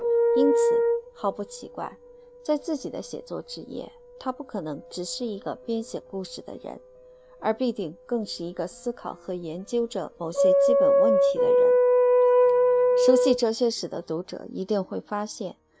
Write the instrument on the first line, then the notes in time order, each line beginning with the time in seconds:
horn
0.00 A#4
1.03 B4
10.34 C#5
11.36 B4